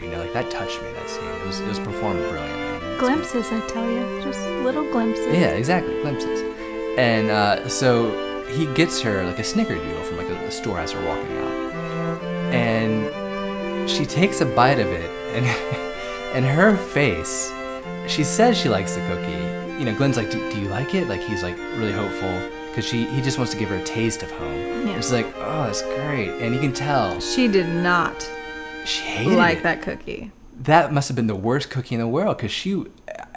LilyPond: <<
  \new Staff \with { instrumentName = "violin" } { \time 4/4 \tempo 4 = 64 d''4 e''4 f''4 e''4 | d''4 c''4 a'4 c''4 | d''4 e''2 f''4 | e''4 d''2 c''4 |
f''2 e''4 f''4~ | f''4 g''4 a''4 f''4 | g''2 f''4 dis''4 | f''8 g''8 gis''4 g''2 | }
  \new Staff \with { instrumentName = "violin" } { \time 4/4 ais'2 c''8 d''4 c''8~ | c''8 b'8 a'4 e'4 a'4 | g'2 a'4. g'8~ | g'8 c''4. b'4 g'4 |
d''2 c''2~ | c''2. ais'4~ | ais'2. c''4 | gis'8 ais'2.~ ais'8 | }
  \new Staff \with { instrumentName = "viola" } { \time 4/4 f'4 g'4 f'8 d'8 e'16 f'16 g'8~ | g'8. f'16 e'4 c'4 e'4 | d'4 c'2~ c'8 d'8 | e'8 g'8 a'4 g'8 f'8 e'4 |
a'4 g'2 a'4~ | a'4 e'4 f'2 | dis'2 f'8 g'8 gis'4 | f'2 dis'2 | }
  \new Staff \with { instrumentName = "cello" } { \time 4/4 ais4 a8 g8 a8 b8 c'4 | g4 a2. | b4 c'4 a4. b8 | c'8 e8 f8 d8 g4 c4 |
c'4 b4 c'4 f4~ | f4 c'4 f'4 d'4 | dis'2 cis'4 c'4 | cis'4 d'4 dis'2 | }
>>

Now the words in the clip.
You know, like that touched me. That scene. It was it was performed brilliantly. And Glimpses, I tell you, just little glimpses. yeah, exactly. Glimpses. And uh, so he gets her like a snickerdoodle from like a, a store as they're walking out. And she takes a bite of it, and and her face, she says she likes the cookie. You know, Glenn's like, "Do, do you like it?" Like he's like really hopeful because she he just wants to give her a taste of home. Yeah. And she's like, "Oh, that's great," and you can tell She did not she hated like it. that cookie. That must have been the worst cookie in the world because she,